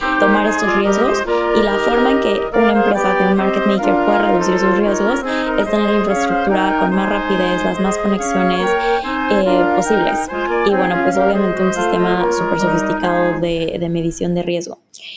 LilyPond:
<<
  \new Staff \with { instrumentName = "flute" } { \time 4/4 \tempo 4 = 143 c''4. d''8 dis''4 d''4 | dis''2 f''4 g''4 | dis''4 f''4. c''4 cis''8~ | cis''8 dis''2 f''4 g''8~ |
g''8 gis''2 dis''4 f''8~ | f''8 g''4 gis''4 f''4 g''8~ | g''8 gis''4 g''8 f''4 dis''4 | f''8 dis''8 cis''4 dis''4 c''4 | }
  \new Staff \with { instrumentName = "oboe" } { \time 4/4 g'4 gis'4 ais'8 c''8 ais'4~ | ais'2 d''8 c''8 d''4 | c''4 ais'4. a'4 ais'8~ | ais'8 gis'8 ais'8 c''4 cis''8 c''8 ais'8~ |
ais'8 c''2. cis''8~ | cis''4. c''4 ais'4.~ | ais'8 c''8 d''8 gis'4 ais'8 c''4~ | c''4 ais'2 gis'4 | }
  \new Staff \with { instrumentName = "clarinet" } { \time 4/4 dis'4. f'8 g'4 f'4 | g'2 ais'8 gis'8 g'4~ | g'4 f'2.~ | f'8 dis'4 gis'2 dis'8~ |
dis'2~ dis'8 gis'4.~ | gis'8 ais'4 dis'4 f'4 dis'8~ | dis'8 f'4 dis'8 f'8 g'8 gis'8 fis'8 | f'2 dis'2 | }
  \new Staff \with { instrumentName = "bassoon" } { \time 4/4 c'8 ais8 gis4 g8 gis8 ais4 | dis2 ais4 b4 | c'4 d'4 dis'4 f'8 dis'8 | cis'8 c'4 gis4 cis'4 dis'8~ |
dis'8 gis2. cis'8~ | cis'8 ais4 c'4 d'4 dis'8~ | dis'8 gis8 ais8 c'8 cis'4 gis4 | a4 ais8 gis8 g4 gis4 | }
>>